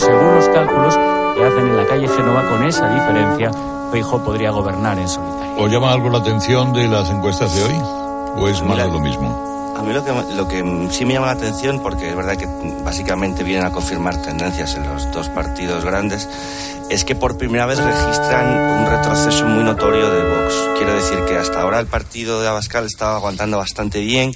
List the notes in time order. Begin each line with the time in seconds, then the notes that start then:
0.00 G3 B3 D4 G4
0.66 F#3 D4 A4 D5
1.34 G3 G4 B4
1.68 A3
2.03 G3 C#4 A4 E5
2.39 F#3
2.72 E3 D4 F#5
3.08 D3
3.39 A3 C#4 E5
17.72 D3 D4 F#5
19.76 A3 C#4 E5